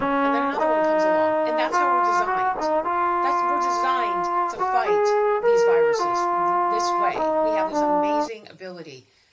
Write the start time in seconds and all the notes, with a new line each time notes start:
0.00 C#4
0.59 D#4
1.71 F4
2.26 F#4
2.59 D#4
2.84 F4
4.58 F#4
4.85 G#4
5.42 A#4
5.98 F4
7.17 D#4
7.71 D4